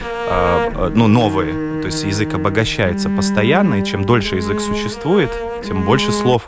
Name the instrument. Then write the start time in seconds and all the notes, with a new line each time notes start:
cello
0.00 A#3
0.71 D#3
2.83 G3
4.23 G#3
4.92 A#3
5.63 G#3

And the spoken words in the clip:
ну, новые, то есть язык обогащается постоянно, и чем дольше язык существует, тем больше слов